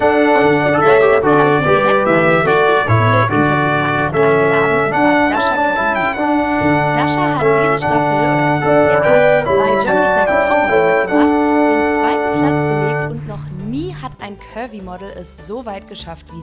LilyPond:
<<
  \new Staff \with { instrumentName = "trumpet" } { \time 4/4 \tempo 4 = 146 fis''2 e''4 d''4~ | d''4 e''4 d''4 cis''4 | d''2 e''2 | fis''4 a''4. g''8 fis''4~ |
fis''2 e''4 fis''4~ | fis''2 g''4 b''4 | a''4 g''2 fis''4~ | fis''1 | }
  \new Staff \with { instrumentName = "horn" } { \time 4/4 a'4. d''8 cis''4 a'4 | b'2 a'2~ | a'1~ | a'1~ |
a'1~ | a'4 d''2 cis''4 | d''2 cis''4 a'4~ | a'1 | }
  \new Staff \with { instrumentName = "trombone" } { \time 4/4 d'4.~ d'16 a'8. g'8 fis'4 | g'2 fis'4 e'4 | fis'2 cis'2 | d'4 e'8 d'8 e'4 d'4~ |
d'2 cis'4 d'4~ | d'4 a'4 b'4 e'4 | fis'4 e'8 d'8 e'4 d'4~ | d'1 | }
  \new Staff \with { instrumentName = "tuba" } { \time 4/4 d'4 d4 a4 d4 | g4 e4 a4 a,4 | d2 a2 | d'4 cis'2 d'4 |
d2 a4 d4~ | d4 d'8 cis'8 b4 g4 | fis4 cis'4 a4 d'4~ | d'2 d2 | }
>>